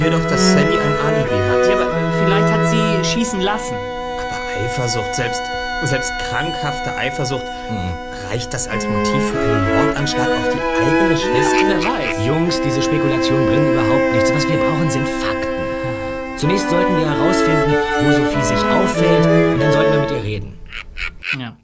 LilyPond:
<<
  \new Staff \with { instrumentName = "violin" } { \time 4/4 \tempo 4 = 95 e''2 dis''4 e''4~ | e''4 fis''2.~ | fis''1~ | fis''2~ fis''8. e''4 fis''16~ |
fis''8. gis''4 a''4 g''4~ g''16~ | g''1~ | g''2.~ g''16 e''8. | fis''4 e''4 d''4 cis''4 | }
  \new Staff \with { instrumentName = "violin" } { \time 4/4 b'1~ | b'1~ | b'1~ | b'4.~ b'16 c''4 gis'8 e'8 b'16~ |
b'2.~ b'8. c''16~ | c''1~ | c''2 b'4 a'4~ | a'4 b'4 a'8 gis'8 a'4 | }
  \new Staff \with { instrumentName = "viola" } { \time 4/4 gis'2 fis'4 gis'4~ | gis'4 dis'2.~ | dis'1~ | dis'2~ dis'8. e'8 a'8 dis'16~ |
dis'8. e'4 fis'4 e'4~ e'16~ | e'1~ | e'2 d'4 e'4 | d'4. b8 e'2 | }
  \new Staff \with { instrumentName = "cello" } { \time 4/4 e8 fis8 gis8 a8 b4 e4~ | e4 b2.~ | b1~ | b4.~ b16 gis4 cis'4 b16~ |
b8. e'4 dis'4 e'4 c'16~ | c'1~ | c'2 b4 cis'4 | d'4 gis4 e4 a4 | }
>>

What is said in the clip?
wir doch, dass Sally ein Alibi hat. Ja, aber äh, vielleicht hat sie schießen lassen. Aber Eifersucht, selbst, selbst krankhafte Eifersucht, reicht das als Motiv für einen Mordanschlag auf die eigene Schwester? Ja, wer weiß. Jungs, diese Spekulationen bringen überhaupt nichts. Was wir brauchen, sind Fakten. Zunächst sollten wir herausfinden, wo Sophie sich auffällt, und dann sollten wir mit ihr reden. Ja.